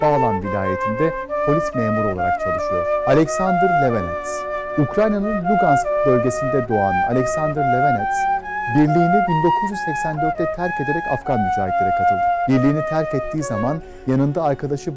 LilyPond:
\new Staff \with { instrumentName = "flute" } { \time 4/4 \tempo 4 = 139 a'4 c''2 d''4 | dis''4 f''8 dis''8 d''4. dis''8 | f''4 d''2. | dis''8 f''4 d''4 dis''4 g''8~ |
g''8 dis''4 f''4 g''4 gis''8~ | gis''8 f''4 ais''4 gis''4 f''8 | dis''8 gis''4. fis''4 f''4~ | f''4 dis''2 cis''4 | }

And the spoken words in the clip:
Bağlan vilayetinde polis memuru olarak çalışıyor. Alexander Levenets Ukrayna'nın Lugansk bölgesinde doğan Alexander Levenets, Birliğini 1984'te terk ederek Afgan mücahitlere katıldı. Birliğini terk ettiği zaman yanında arkadaşı